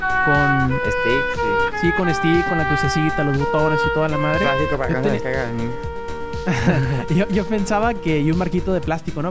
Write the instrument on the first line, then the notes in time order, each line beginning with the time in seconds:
oboe
0.00 F#4
0.69 B4
1.36 A#4
1.71 G#4
2.02 G4
3.39 A#4
4.11 C5
4.78 A#4